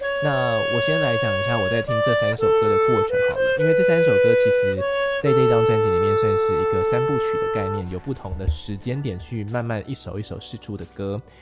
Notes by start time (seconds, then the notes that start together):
0.00 C#5
1.87 D5
2.38 A4
3.09 B4
3.34 C5
3.58 B4
4.76 C#5
5.23 A4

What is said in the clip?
那我先来讲一下我在听这三首歌的过程好了，因为这三首歌其实在这一张专辑里面算是一个三部曲的概念，有不同的时间点去慢慢一首一首试出的歌。